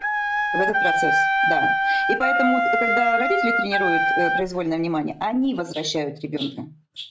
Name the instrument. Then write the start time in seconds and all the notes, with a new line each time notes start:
trumpet
0.00 G#5
0.72 G5
2.20 F5
3.70 G5